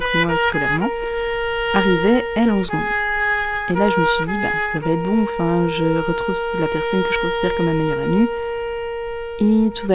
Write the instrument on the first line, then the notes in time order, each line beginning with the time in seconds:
oboe
0.00 B4
0.28 A#4
0.52 G#4
0.80 A#4
2.68 G#4
3.74 A#4
4.27 G#4
4.81 A#4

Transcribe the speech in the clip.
que moi scolairement, arrivait, elle, en seconde. Et là, je me suis dit, bah, ça va être bon, enfin, je retrouve la personne que je considère comme ma meilleure amie, et tout va